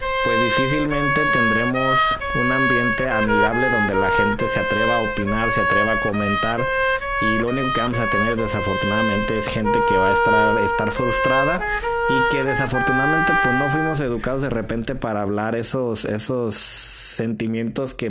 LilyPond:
\new Staff \with { instrumentName = "oboe" } { \time 4/4 \tempo 4 = 137 c''2 cis''2 | dis''4 cis''2 c''8 ais'8 | gis'4 ais'4 c''2 | cis''2 dis''4 c''4 |
cis''4 dis''4 cis''4 c''4~ | c''2 ais'2~ | ais'4 c''4. gis'8 ais'4~ | ais'8 gis'8 g'2. | }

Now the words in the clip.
pues difícilmente tendremos un ambiente amigable donde la gente se atreva a opinar, se atreva a comentar y lo único que vamos a tener desafortunadamente es gente que va a estar, estar frustrada y que desafortunadamente pues no fuimos educados de repente para hablar esos, esos sentimientos que